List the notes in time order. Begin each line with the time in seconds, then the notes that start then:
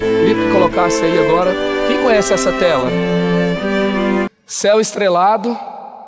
0.00 A2 C4 E4 A4
0.34 D4 B4
0.71 A3 E4 A4 C5
1.41 B3 D4 G4 D5
2.13 C4 E5
2.84 F3 A4 D5
3.57 G3 B3 G4
3.94 F4